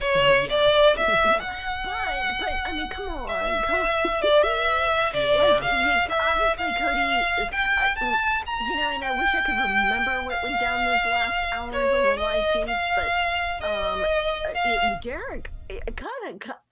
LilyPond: \new Staff \with { instrumentName = "violin" } { \time 4/4 \tempo 4 = 128 cis''4 d''4 e''4 fis''4~ | fis''2. e''4~ | e''4 d''8 e''4. d''4 | f''4 e''4 f''2 |
g''4 a''4 ais''4~ ais''16 g''8.~ | g''2 f''2~ | f''4 cis''4 dis''4 f''4~ | f''4 dis''2 f''4 | }